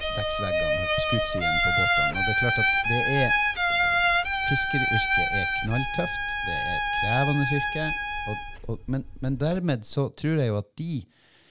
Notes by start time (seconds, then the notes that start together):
0.00 D#5
1.40 F5
2.14 G5
2.84 G#5
3.56 F5
4.24 G5
5.70 G#5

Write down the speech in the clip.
dekksveggene, skutsidene på skutsiden på båtene. Og det er klart at det er Fiskeryrket er knalltøft, det er et krevende yrke. Og, og, men, men dermed så tror jeg jo at de